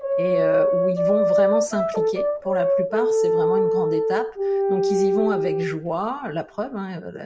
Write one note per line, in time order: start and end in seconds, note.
0.00 0.96 C#5
0.96 1.69 D5
1.70 1.95 E5
1.95 2.15 A4
2.15 2.39 D5
2.42 2.90 C#5
2.90 4.35 A4
4.35 5.80 G4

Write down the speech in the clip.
et euh, où ils vont vraiment s'impliquer. Pour la plupart, c'est vraiment une grande étape. Donc ils y vont avec joie. La preuve, hein,